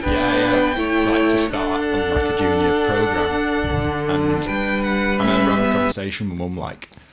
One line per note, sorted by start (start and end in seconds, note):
0.00 0.76 B3
0.00 0.75 D4
0.00 0.76 B4
0.00 1.48 G5
0.75 1.48 A3
0.75 1.49 E4
0.75 1.51 C#5
1.48 3.71 D4
1.48 5.18 D4
1.48 4.46 A4
1.48 4.47 F#5
3.71 4.45 D3
4.46 5.92 G3
4.46 5.92 B4
4.46 4.82 G5
4.82 5.19 F#5
5.18 5.55 C#4
5.18 5.92 E5
5.57 5.92 B3